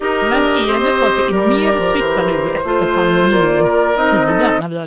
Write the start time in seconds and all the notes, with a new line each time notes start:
0.00 D#4 G4 A#4 D#5
0.32 D4
0.67 C4 C5
1.31 G3 A#4 D5
1.78 F3
1.98 E3 C5
2.63 A3 F4 C5
3.30 A#3 D5
3.63 A#4
3.95 C4 D#4 D#5
4.27 A4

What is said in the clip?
Men är det så att det är mer smitta nu efter pandemitiden när vi har